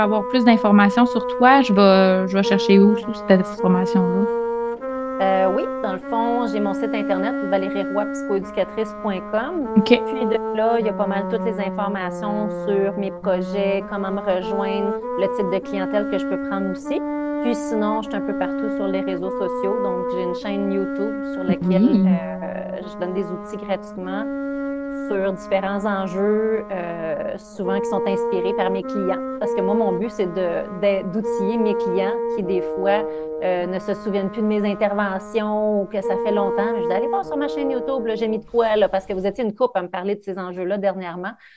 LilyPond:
\new Staff \with { instrumentName = "bassoon" } { \time 4/4 \tempo 4 = 50 b2 ais8 gis8 ais4 | c'4 cis'2 gis4 | a4 fis4 f4 fis8 gis8 | a8 b8 cis'4 d'4 cis'4 |
b4 cis'4 fis4 gis4 | cis'4 gis2 ais4 | c'8 ais8 gis4 ais4 dis4 | gis2 ais4 dis4 | }